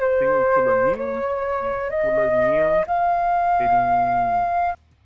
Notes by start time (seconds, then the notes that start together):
0.00 C5
0.97 C#5
1.90 D#5
2.86 F5